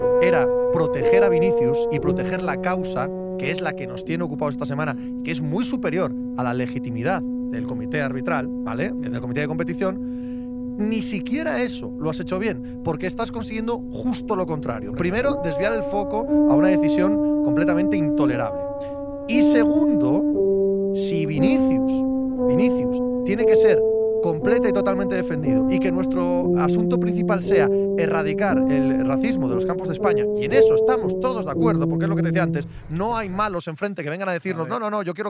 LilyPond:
\new Staff \with { instrumentName = "tuba" } { \time 4/4 \tempo 4 = 59 b4 ais4 fis2 | b1~ | b1~ | b2. cis'4 |
d'2 cis'4 d'4 | g4 c'4 b4 a4 | b4 c'4 f4 g4 | c'4 fis8 gis8 a8 fis8 e4 | }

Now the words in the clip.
era proteger a Vinicius y proteger la causa, que es la que nos tiene ocupados esta semana y que es muy superior a la legitimidad del comité arbitral, ¿vale? Del comité de competición, ni siquiera eso lo has hecho bien, porque estás consiguiendo justo lo contrario. Hombre, Primero, claro. desviar el foco a una decisión completamente intolerable. Y segundo, si Vinicius, Vinicius tiene que ser completa y totalmente defendido y que nuestro asunto principal sea erradicar el racismo de los campos de España, y en eso estamos todos de acuerdo, porque es lo que te decía antes, no hay malos enfrente que vengan a decirnos, no, no, no, yo quiero